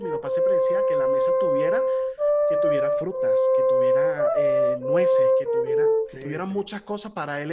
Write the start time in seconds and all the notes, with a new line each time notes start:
0.00 A#4
0.23 C5
2.18 D5
3.10 C5
4.17 D5
4.26 E5
4.35 D5
4.81 C5
5.45 A#4
5.65 A4